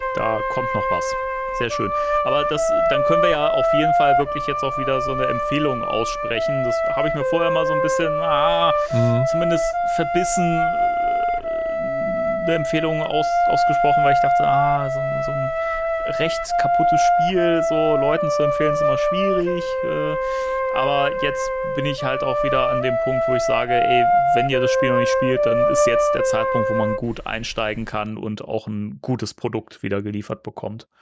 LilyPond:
\new Staff \with { instrumentName = "flute" } { \time 4/4 \tempo 4 = 71 c''2 d''4 e''8 d''8 | e''8 f''8 d''2~ d''8 e''8~ | e''8 c''4 d''4 e''4 f''8~ | f''4. e''2 f''8~ |
f''4. e''2 f''8~ | f''8 e''4 d''4. c''4~ | c''2 d''4 e''4 | f''4 c''4 d''4 c''4 | }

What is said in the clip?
da kommt noch was. Sehr schön. Aber das, dann können wir ja auf jeden Fall wirklich jetzt auch wieder so eine Empfehlung aussprechen. Das habe ich mir vorher mal so ein bisschen, ah, Mhm. zumindest verbissen äh, eine Empfehlung aus, ausgesprochen, weil ich dachte, ah, so, so ein recht kaputtes Spiel, so Leuten zu empfehlen, ist immer schwierig. Äh, aber jetzt bin ich halt auch wieder an dem Punkt, wo ich sage, ey, wenn ihr das Spiel noch nicht spielt, dann ist jetzt der Zeitpunkt, wo man gut einsteigen kann und auch ein gutes Produkt wieder geliefert bekommt.